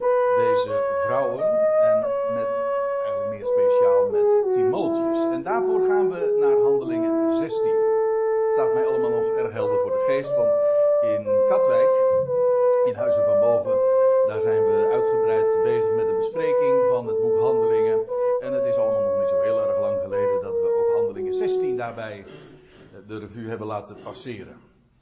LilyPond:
\new Staff \with { instrumentName = "horn" } { \time 4/4 \tempo 4 = 88 b'4 cis''4 dis''4 cis''4~ | cis''4 b'4 gis'8 fis'8 e'4 | fis'4 gis'4 e'4 a'4~ | a'2 b'8 c''8 d''4~ |
d''8 c''4. b'4 d''4 | c''4 a'2. | b'4 a'4. b'8 cis''4~ | cis''4. b'8 ais'4 fis'4 | }